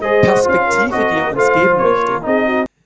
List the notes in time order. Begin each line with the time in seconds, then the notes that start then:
0.00 G#3 G#4 C5 D#5
0.25 F#4
0.43 C#4 F4 F5
0.67 A#4
0.90 C4 F#4 A4 D#5
1.13 A#3 A#4
1.32 A3 F4 C5 F5
1.58 F3
1.77 A#3 C#5
2.03 A#4
2.21 C4 D#4 G#4 D#5
2.45 F#4